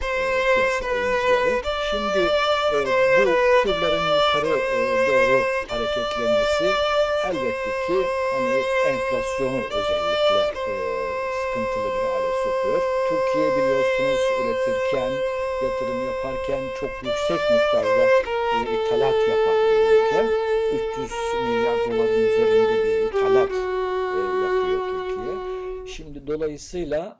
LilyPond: \new Staff \with { instrumentName = "violin" } { \time 4/4 \tempo 4 = 74 c''4 b'4 d''4. c''8 | b'8 d''4 c''4. d''4~ | d''4 c''2. | d''4 c''2.~ |
c''1~ | c''4 d''4 c''8 ais'8 a'4~ | a'2 ais'4 a'4~ | a'8 g'8 fis'2. | }